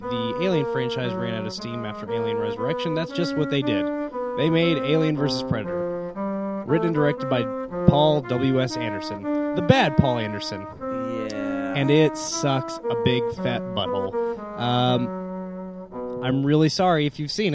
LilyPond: \new Staff \with { instrumentName = "bassoon" } { \time 4/4 \tempo 4 = 117 b4 ais4 fis4 gis4 | ais4 b4 cis'4 d'4 | b4 c'4 c4 f4 | g4 a8 b8 c'4 f4 |
f'4 dis'4 d'4 dis'4~ | dis'4 c'4 cis'4 dis'4 | e'4 ais4 fis4 b8 ais8 | gis4 fis2 b,4 | }